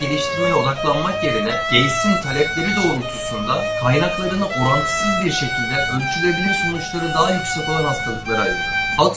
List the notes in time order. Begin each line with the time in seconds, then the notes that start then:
0.00 C#5
0.75 D#5
1.49 E5
2.23 F#5
3.01 D#5
4.49 E5
5.27 F#5
5.99 G5
6.74 F#5
8.24 G5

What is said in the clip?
geliştirmeye odaklanmak yerine Gates'in talepleri doğrultusunda kaynaklarını orantısız bir şekilde ölçülebilir sonuçları daha yüksek olan hastalıklara ayırdı. Halk